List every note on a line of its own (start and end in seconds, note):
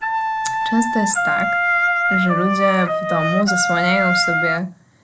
0.00 1.14 A5
1.14 2.29 F5
2.29 2.86 D5
2.86 3.44 D#5
3.46 4.58 F5